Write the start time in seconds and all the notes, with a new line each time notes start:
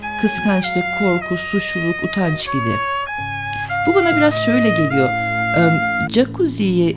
0.02 G#5
0.63 F5
1.21 D#5
2.45 C#5
3.06 G#5
3.68 F5
4.30 D#5
4.90 F5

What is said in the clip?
kıskançlık, korku, suçluluk, utanç gibi. Bu bana biraz şöyle geliyor. Jacuzzi'yi